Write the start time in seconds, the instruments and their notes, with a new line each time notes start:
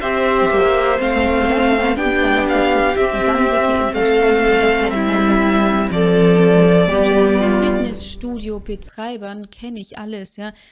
0.00 cello C4, viola G4, violin C5 E5
0.49 cello A#3
0.98 cello A3, viola C4, violin F5
1.96 cello B3, viola D4, violin G4 G5
2.48 violin F5
2.96 cello C4, viola C4, violin E5
3.92 cello A3, violin A4 F5
4.90 cello G3, violin E4 E5
5.90 cello F3, violin A4 D5
6.88 cello G3, viola B3, violin G4
7.40 violin F4